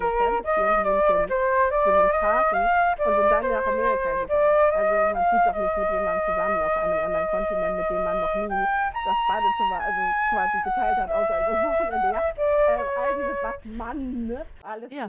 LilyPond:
\new Staff \with { instrumentName = "flute" } { \time 4/4 \tempo 4 = 141 ais'4 dis''4 d''4 c''4 | d''4 dis''4 f''4 d''4 | c''2 d''4 dis''4 | f''4 dis''2.~ |
dis''1 | g''4 ais''2 gis''4~ | gis''4 fis''4 e''2 | fis''8 e''8 d''4 cis''2 | }